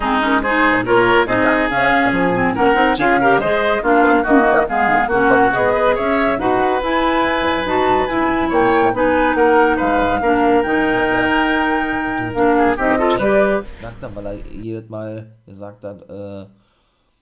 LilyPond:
<<
  \new Staff \with { instrumentName = "flute" } { \time 4/4 \tempo 4 = 141 gis'8 ais'8 c''4 cis''4 dis''4 | f''4 gis''4 fis''4 f''4 | dis''4 f''4 dis''4 f''4 | fis''4 dis''4 e''4 fis''4 |
gis''2 a''4 gis''4 | g''4 gis''4 fis''4 f''4~ | f''4 g''2.~ | g''4 f''4 dis''4 d''4 | }
  \new Staff \with { instrumentName = "oboe" } { \time 4/4 dis'4 gis'4 ais'4 gis'4~ | gis'2 ais'4 gis'8 ais'8 | c''4 f'4 fis'4 gis'4 | fis'4. b'8 cis''4 b'4~ |
b'1 | cis''4 b'4 ais'4 b'4 | ais'1~ | ais'4. gis'8 g'8 a'8 b'4 | }
  \new Staff \with { instrumentName = "clarinet" } { \time 4/4 c'8 cis'8 dis'4 f'4 dis'4 | cis'4. c'8 cis'8 dis'8 f'8 g'8 | gis'4 d'4 ais4 b4 | cis'4 gis'2 fis'4 |
e'2 fis'4 e'4~ | e'4 dis'2. | d'4 dis'2.~ | dis'4 d'4 dis'8 f'8 g'4 | }
  \new Staff \with { instrumentName = "bassoon" } { \time 4/4 gis2 ais4 c'4 | cis'4 f4 ais8 c'8 cis'4 | gis4 ais4 dis4 gis4 | ais4 b4 cis'4 dis'4 |
e'2 dis'4 e'4 | ais4 b4 ais4 gis4 | ais4 dis2.~ | dis4 ais4 c'4 g4 | }
>>